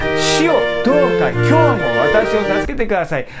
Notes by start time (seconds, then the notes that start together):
0.00 D#3 G4 A#4 D#5
0.43 A#3 F4 D5
0.88 F3 A4 C5
1.32 A#2 D4 F4 A#4
1.76 A#3 F4 A#4 D5
2.02 A3
2.22 G3 G4 D#5
2.41 D#3 D5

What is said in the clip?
主よ、どうか今日も私を助けてください。